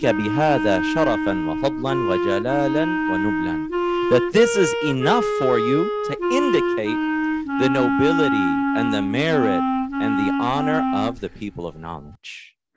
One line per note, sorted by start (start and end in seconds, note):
0.00 1.86 D#4
1.86 2.45 F4
2.45 3.69 D#4
3.69 4.31 F4
4.33 4.95 A#4
4.98 6.19 G#4
6.19 6.80 F4
6.82 7.44 D#4
7.44 9.28 C#4
9.28 9.88 C4
9.88 10.50 C#4
10.51 11.13 C4